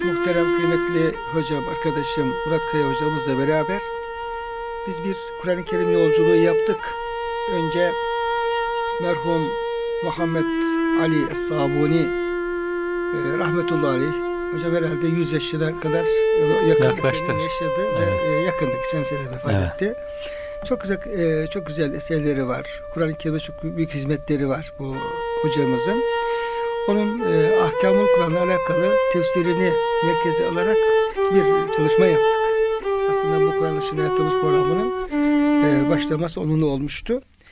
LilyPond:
\new Staff \with { instrumentName = "violin" } { \time 4/4 \tempo 4 = 53 f'4 ais'2.~ | ais'4 a'4 ais'2~ | ais'4 e'4 f'2~ | f'2 a'4 c''4~ |
c''4 d''2.~ | d''2 ais'2 | a'8 b'8 c''4 ais'4 a'8 g'8 | a'4 g'4 fis'4 d'4 | }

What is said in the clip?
Muhterem kıymetli hocam, arkadaşım Murat Kaya hocamızla beraber biz bir Kur'an-ı Kerim yolculuğu yaptık. Önce merhum Muhammed Ali Es-Sabuni e, rahmetullahi aleyh hocam herhalde 100 yaşına kadar yakın efendim yaşadı evet. ve e, yakında geçen sene vefat evet. etti. Çok güzel e, çok güzel eserleri var. Kur'an-ı Kerim'e çok büyük hizmetleri var bu hocamızın. Onun e, Ahkamul Kur'an'la alakalı tefsirini merkeze alarak bir çalışma yaptık. Aslında bu Kur'an ışığında yaptığımız programının e, başlaması onunla olmuştu.